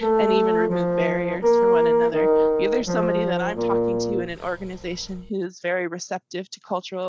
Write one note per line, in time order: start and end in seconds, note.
0.00 0.68 A3
0.68 1.39 F3
1.41 2.11 A#3
2.11 2.81 D#3
2.86 3.55 F3
3.55 4.25 A#2